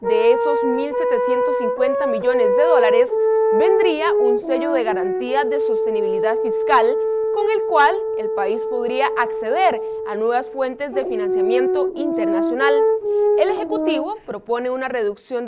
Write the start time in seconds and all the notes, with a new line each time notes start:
0.02 A#4
0.90 B4
1.76 C#5
2.21 B4
3.08 A4
3.97 G#4
4.43 E4
4.84 F#4
5.26 A4
10.92 G4
11.05 F#4
11.94 E4
12.58 A4
13.01 G#4
13.45 F#4
13.57 E4
13.67 D#4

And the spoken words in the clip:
de esos 1.750 millones de dólares vendría un sello de garantía de sostenibilidad fiscal con el cual el país podría acceder a nuevas fuentes de financiamiento internacional. El Ejecutivo propone una reducción